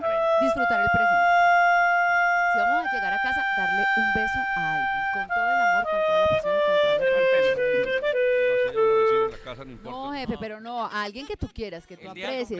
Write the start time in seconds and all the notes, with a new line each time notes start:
0.00 E5
0.56 F5
2.83 G5
5.29 F5
5.84 D#5
6.42 D5
6.99 C5
7.56 B4
7.85 C5
8.02 D5
8.13 B4
8.73 A4